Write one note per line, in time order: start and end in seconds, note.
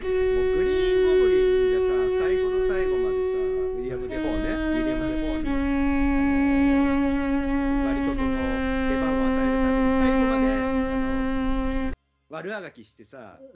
0.02 4.08 F#4
4.08 5.44 D#4
5.44 8.16 C#4
8.16 11.91 C4